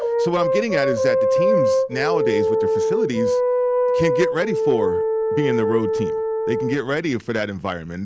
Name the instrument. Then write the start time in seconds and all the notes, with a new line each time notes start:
horn
0.00 A#4
0.34 C5
0.67 C#5
0.95 C5
1.89 A4
3.12 B4
4.39 A4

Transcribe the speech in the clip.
so, what I'm getting at is that the teams nowadays, with their facilities, can get ready for being the road team. They can get ready for that environment.